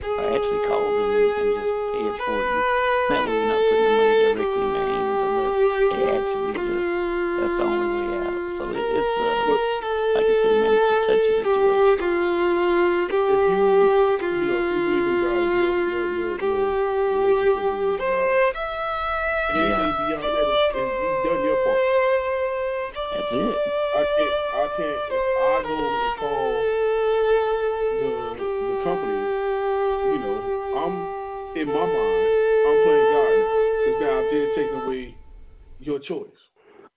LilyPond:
\new Staff \with { instrumentName = "violin" } { \time 4/4 \tempo 4 = 55 gis'2 b'4 a'4 | g'2 f'2 | ais'4 a'4. g'8 f'4 | g'4 f'2 g'4~ |
g'8 c''8 e''4. d''8 c''4~ | c''4 d''2 c''8 ais'8 | a'2 g'2~ | g'4 a'2. | }